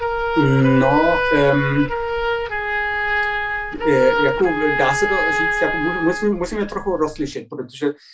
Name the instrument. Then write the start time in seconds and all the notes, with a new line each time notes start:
oboe
0.00 A#4
0.63 B4
1.89 A#4
2.49 G#4
3.79 A#4
4.44 G#4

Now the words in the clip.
No, um, jako dá se to říct, jako musíme, musíme trochu rozlišit, protože